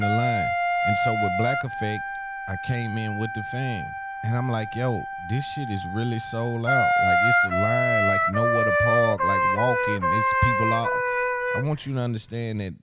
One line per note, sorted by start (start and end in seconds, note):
0.00 1.64 F5
1.64 6.64 G5
6.66 7.49 F5
7.50 8.33 E5
8.33 9.17 D5
9.19 9.56 C5
9.56 9.98 B4
10.02 10.83 C5
10.83 11.66 B4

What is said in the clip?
the line. And so with Black Effect, I came in with the fans. And I'm like, yo, this shit is really sold out. Like it's a line, like nowhere to park, like walking. It's people out. I want you to understand that